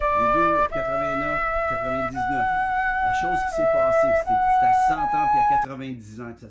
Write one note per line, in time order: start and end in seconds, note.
0.00 0.69 D5
0.70 2.11 E5
2.13 3.52 F#5
3.52 4.22 E5
4.24 4.94 F#5
4.95 5.65 G#5